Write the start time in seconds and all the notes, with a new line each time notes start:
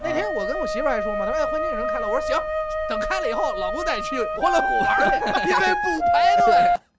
0.00 D#5
4.40 G5
5.17 G#5
5.99 F5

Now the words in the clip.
那天我跟我媳妇还说嘛，她说：“哎，环球影城开了。”我说：“行，等开了以后，老公带你去欢乐谷玩去，因为不排队，